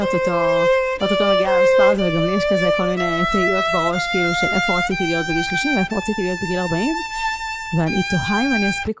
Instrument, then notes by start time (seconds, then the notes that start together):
violin
0.00 C5
1.00 D5
1.45 C5
1.98 D5
2.96 E5
3.92 F5
4.90 G5
5.90 A5
7.86 G5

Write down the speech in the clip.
אוטוטו, אוטוטו מגיעה למספר הזה וגם לי יש כזה כל מיני תהיות בראש כאילו של איפה רציתי להיות בגיל 30 ואיפה רציתי להיות בגיל 40 ואני תוהה אם אני אספיק